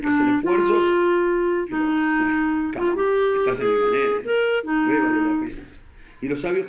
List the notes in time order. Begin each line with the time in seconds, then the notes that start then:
0.00 D4
0.42 F4
1.68 D#4
2.76 F4
2.95 G4
3.57 G#4
4.24 A#4
4.63 D#4